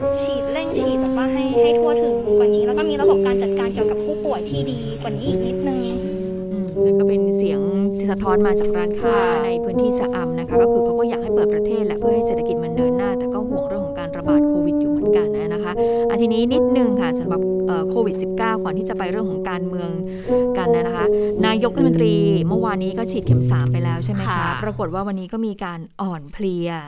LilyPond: \new Staff \with { instrumentName = "tuba" } { \time 4/4 \tempo 4 = 80 cis'4 c'4 ais4 gis4 | g4 gis4 cis4 fis4~ | fis4 g2 gis4 | ais4 b4 ais4 gis4 |
ais4 b4 cis'4 d'4 | gis4 ais4 b4 fis4~ | fis2. b8 ais8 | gis8 fis8 e4 fis4 b,4 | }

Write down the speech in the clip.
ฉีดเร่งฉีดแบบว่าให้ให้ทั่วถึงกว่านี้ แล้วก็มีระบบการจัดการเกี่ยวกับผู้ป่วยที่ดีกว่านี้อีกนิดนึงอืมนั่นก็เป็นเสียงสะท้อนมาจากร้านค้าค่ะในพื้นที่ชะอำนะคะ ก็คือเขาก็อยากให้เปิดประเทศแหละเพื่อให้เศรษฐกิจมันเดินหน้า แต่ก็ห่วงเรื่องของการระบาดโควิดอยู่เหมือนกันนะคะอาทีนี้นิดนึงค่ะสำหรับเอ่อ โควิด -19 ก่อนที่จะไปเรื่องของการเมือง กันนะคะนายกรัฐมนตรี เมื่อวานนี้ก็ฉีดเข็ม 3 ไปแล้วใช่ไหมคะค่ะปรากฏว่าวันนี้ก็มีการอ่อนเพลีย